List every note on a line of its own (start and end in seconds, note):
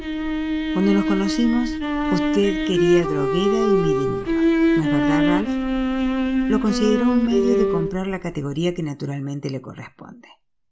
0.00 1.80 D#4
1.80 2.41 D4
2.43 2.73 D#4
2.74 3.02 F4
3.02 4.24 G4
4.26 4.82 E4
4.82 5.43 D4
5.43 6.64 C4
6.67 7.28 B3
7.30 7.91 G3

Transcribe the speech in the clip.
Cuando nos conocimos, usted quería drogueda y mi dinero. ¿No es verdad, Ralph? Lo consideró un medio de comprar la categoría que naturalmente le corresponde.